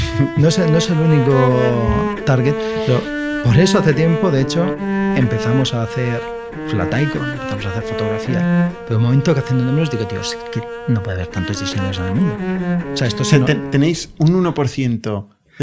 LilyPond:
\new Staff \with { instrumentName = "cello" } { \time 4/4 \tempo 4 = 138 e'4 a4 ais4 b8 a8 | gis4 a2 d'4 | g4 a4 d4 g4 | a4 ais2 dis4 |
dis'8 d'8 c'8 ais8 a4 f4 | ais1~ | ais2 dis'8 cis'8 c'8 ais8 | gis8 fis8 f8 cis8 gis4 cis4 | }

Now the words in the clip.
No es, no es el único target, pero por eso hace tiempo, de hecho, empezamos a hacer flat icon, empezamos a hacer fotografía, Pero un momento que haciendo números digo, tío, es que no puede haber tantos diseñadores en el mundo. O sea, esto O sea, no- te- tenéis un 1%.